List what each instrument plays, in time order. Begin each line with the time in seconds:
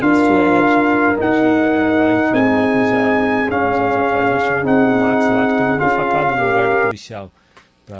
0.00 tuba D4, trombone F4, horn A#4, trumpet F5
1.16 trombone D#4, tuba D#4, trumpet F#5
2.31 tuba C4, horn G#4, trumpet G#5
3.48 tuba C#4, trombone C#4, trumpet F5
4.63 tuba C4, trombone D#4, trumpet F#5
5.78 tuba C#4, trombone F4, trumpet F5
6.37 trombone G4, horn A#4